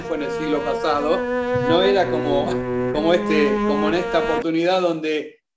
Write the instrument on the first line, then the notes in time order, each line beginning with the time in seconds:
cello
0.00 A#3
0.98 B3
1.96 B2
2.96 G#3
3.93 A#3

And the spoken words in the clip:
fue en el siglo pasado, no era como, como, este, como en esta oportunidad donde